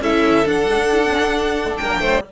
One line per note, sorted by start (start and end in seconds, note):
0.00 0.44 C#4
0.00 0.45 E4
0.00 1.79 A4
0.00 0.47 E5
0.45 2.21 D4
0.45 1.79 D4
0.45 1.77 F#5
1.77 1.99 A#3
1.77 2.00 A#4
1.77 2.21 G5
1.99 2.21 A3
1.99 2.21 C5